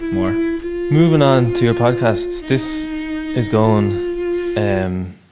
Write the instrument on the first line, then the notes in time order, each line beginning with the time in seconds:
viola
0.00 E4
0.62 F4
2.41 D#4
3.63 F4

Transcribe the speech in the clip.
more. Moving on to your podcasts. This is going. Um,